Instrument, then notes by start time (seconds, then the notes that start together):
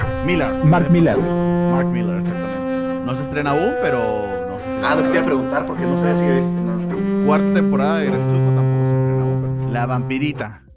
double bass
0.00 C4
1.17 F3
2.31 C4
3.47 B3
4.60 C4
5.76 F3
6.94 G3
8.09 C3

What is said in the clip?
Miller. Mark Miller. Mark Miller, exactamente. No se estrena aún, pero no sé si la Ah, lo que te iba a preguntar porque no sabía si había estrenado. Cuarta temporada de Gretsuko tampoco se estrena aún, pero. La vampirita.